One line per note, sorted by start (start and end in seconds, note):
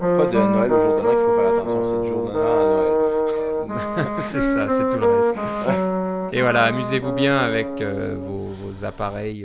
0.00 0.32 F3
0.32 0.65 G3
0.68 1.01 D#3
1.01 1.63 A#3
1.63 2.29 A#2
2.32 3.66 D#3
3.67 4.32 G#3
4.32 4.65 C#4
4.65 4.99 C4
5.00 5.33 A#3
5.35 5.66 G#3
5.66 6.33 F#3
6.35 7.00 G#3
7.00 8.34 C#3